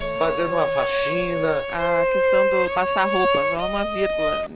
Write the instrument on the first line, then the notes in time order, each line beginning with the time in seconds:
violin
0.00 C#5
1.78 C5
2.67 C#5
3.58 D#5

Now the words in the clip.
fazendo uma faxina. A questão do passar roupa, só uma vírgula.